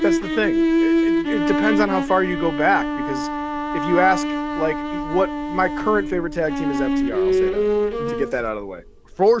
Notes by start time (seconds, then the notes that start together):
0.00 E4
0.23 D#4
0.41 E4
1.24 D4
1.87 C#4
2.07 D4
6.48 C#4
7.12 F#3
7.52 G#3
7.91 A#3